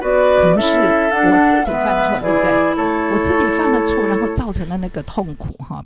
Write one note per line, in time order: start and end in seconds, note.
0.00 0.56 B3
0.00 0.56 F#4
0.00 0.55 B4
0.00 0.56 D5
0.56 1.11 C#4
0.56 1.10 E4
0.56 1.66 A4
0.56 1.11 E5
1.10 1.65 D4
1.10 1.66 D4
1.10 1.65 F#5
1.65 2.19 G#3
1.65 2.22 B3
1.65 2.21 B4
1.65 2.20 E5
2.19 2.74 E3
2.19 4.43 E4
2.19 2.76 G#4
2.19 2.75 D5
2.76 4.42 A3
2.76 4.41 A4
2.76 4.42 C#5